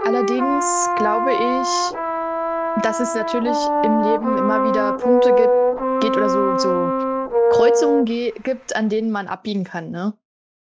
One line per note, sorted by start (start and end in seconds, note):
0.00 0.38 G4
0.38 1.92 F4
1.94 3.44 E4
3.44 4.21 D4
4.23 4.99 C4
4.99 5.76 B3
5.78 7.29 C4
7.29 8.06 A#3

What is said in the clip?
Allerdings glaube ich, dass es natürlich im Leben immer wieder Punkte gibt, geht oder so, so Kreuzungen ge gibt, an denen man abbiegen kann, ne?